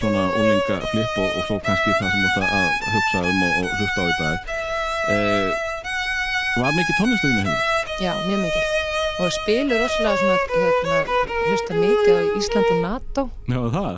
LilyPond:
\new Staff \with { instrumentName = "violin" } { \time 4/4 \tempo 4 = 149 cis''2 dis''2 | e''4 fis''4 gis''4 a''4 | gis''4 fis''2 e''4~ | e''2~ e''8 fis''4.~ |
fis''8 gis''4 fis''4 e''4 dis''8~ | dis''1 | e''8 dis''8 cis''4 b'4 cis''8 b'8 | ais'4 gis'2 ais'4 | }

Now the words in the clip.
svona úlinga flip og, og svo kannski það sem múst að hugsa um og, og hlusta á í dag. Uh, Var mikið tónlist á þínu heimili? já, mjög mikil og spilur rosalega svona hérna, hlusta mikið á Ísland og NATO Já, það